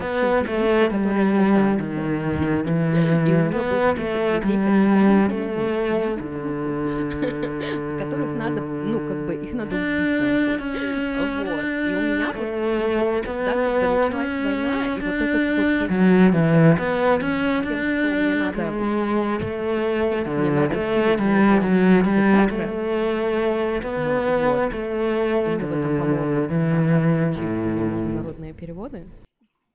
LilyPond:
\new Staff \with { instrumentName = "cello" } { \time 4/4 \tempo 4 = 68 b8 a8 g4 dis4 e4 | b8 a8 g4 a4 d4~ | d2. d'4 | cis'4 d'4 a4 b4 |
cis'4 d'4 fis8 e8 b8 cis'8 | d'4 gis4 a4 d8 a8 | g8 fis8 g8 a4. b4 | a4 d4 e4 a,4 | }